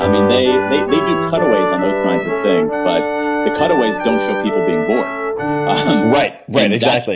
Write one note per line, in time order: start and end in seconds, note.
0.00 0.44 G2
0.00 0.43 B3
0.00 0.44 D4
0.00 0.43 G4
0.43 0.89 G3
0.43 0.88 D4
0.43 1.33 G4
0.50 0.87 B4
0.87 1.10 F#3
0.87 1.34 E4
0.87 1.32 C#5
1.10 1.32 E3
1.33 1.79 F#3
1.33 2.24 D4
1.33 1.78 A4
1.33 1.78 D5
1.78 2.26 G3
1.78 2.23 B4
1.78 2.67 E5
2.23 2.68 A3
2.23 2.68 C#4
2.23 4.01 A4
2.68 4.90 D4
2.68 3.57 D4
2.68 3.58 F#5
3.58 4.03 F#3
3.58 3.99 A5
3.99 4.46 B4
3.99 4.44 G5
4.06 4.47 G3
4.45 5.37 A3
4.45 6.25 A4
4.45 5.35 E5
4.90 5.35 C#4
5.37 5.83 D3
5.37 6.25 D4
5.37 6.25 F#5
5.83 6.25 D4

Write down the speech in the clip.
I mean, they they they do cutaways on those kinds of things, but the cutaways don't show people being bored. Um, right, right, exactly.